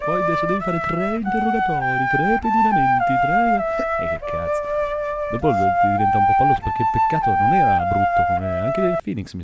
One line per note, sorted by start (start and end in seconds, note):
0.00 0.59 D5
0.59 1.19 E5
1.23 1.80 F#5
1.80 2.40 G5
2.43 2.71 A5
2.71 2.99 G5
2.99 3.58 F5
3.58 4.18 E5
4.20 5.40 D5
5.41 5.98 F5
5.98 6.58 G5
6.62 7.21 A5
7.22 7.79 G5
7.79 8.39 F5
8.40 9.00 E5